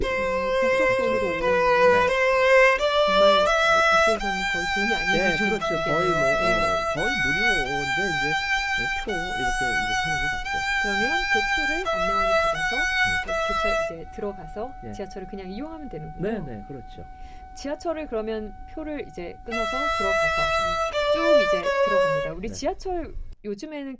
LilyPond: \new Staff \with { instrumentName = "violin" } { \time 4/4 \tempo 4 = 86 c''2 b'4 c''4 | d''4 e''4 g''2 | e''2 fis''4 g''4~ | g''4 fis''2 g''4~ |
g''4 e''4 fis''4 e''4 | fis''1~ | fis''1 | e''2 d''4 cis''4 | }